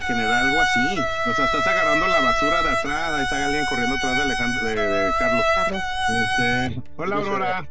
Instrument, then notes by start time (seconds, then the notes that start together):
violin
0.00 F#5
0.95 E5
2.85 F#5
4.76 E5
5.73 F#5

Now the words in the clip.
generar algo así. O sea, estás agarrando la basura de atrás, ahí está alguien corriendo atrás de Alejandro, de, de Carlos. Carro. Este, hola Aurora.